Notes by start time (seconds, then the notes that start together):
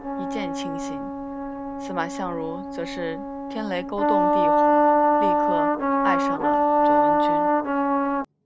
0.00 C#4
3.97 D4
5.78 C#4
6.41 D4
7.64 C#4